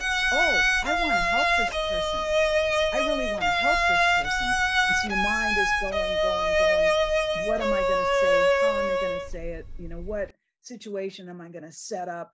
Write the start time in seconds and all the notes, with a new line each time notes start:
0.00 F#5
0.85 F5
1.72 D#5
3.40 F5
4.24 F#5
5.09 G#5
5.92 D#5
7.59 C#5